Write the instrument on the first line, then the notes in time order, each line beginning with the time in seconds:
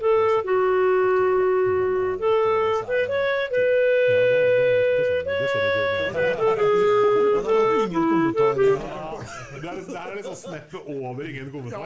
clarinet
0.00 A4
0.44 F#4
2.18 A4
2.87 B4
3.08 C#5
3.50 B4
5.25 C#5
6.14 B4
6.37 A4
6.56 G#4
7.44 A4
7.91 E4
8.33 A4
8.55 G4